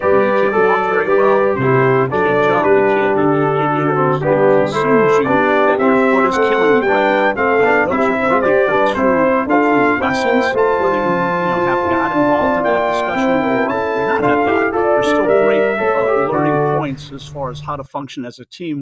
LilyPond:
<<
  \new Staff \with { instrumentName = "trumpet" } { \time 4/4 \tempo 4 = 114 d''2. c''4 | d''4 b'4 a'2 | g'4 c''4 d''4 e''4 | fis''4 g''4 f''4 e''4 |
d''4 c''4 f''4 g''4 | a''1 | g''2 a''4 f''4 | d''4 e''2 d''4 | }
  \new Staff \with { instrumentName = "horn" } { \time 4/4 b'4 a'4 b'4 g'4 | a'4 g'2 fis'4 | d'4 a'4 g'2 | a'4 b'4 a'4 g'8 c''8~ |
c''8 b'8 c''4 a'4 c''4~ | c''2. d''4~ | d''4 c''8 ais'8 a'2 | d''2 cis''4 a'4 | }
  \new Staff \with { instrumentName = "trombone" } { \time 4/4 g'4 a'4 g'4 e'4 | d'2.~ d'8 c'8 | b4 e'4 d'4 c'4~ | c'4 d'4 c'8 d'8 e'8. f'16 |
g'8 d'8 e'4 f'4 e'4 | f'1~ | f'4 e'2 f'8 g'8 | a'4 ais'4 a'8 g'8 fis'4 | }
  \new Staff \with { instrumentName = "tuba" } { \time 4/4 g4 fis4 g4 c4 | fis4 g4 d2 | g4 a4 b4 c'4 | a4 g4 a8 b8 c'4 |
g'8 g8 c'4 d'4 c'8 ais8 | a8 g8 f4 f'8 e'8 d'8 c'8 | ais4 c'4 cis'4 d'8 e'8 | f'8 d'8 g4 a4 d4 | }
>>